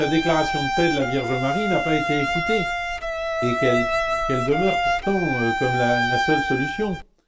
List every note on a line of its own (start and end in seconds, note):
0.00 1.00 G5
1.00 3.00 F5
3.00 4.50 E5
4.51 5.01 F5
5.02 7.02 G5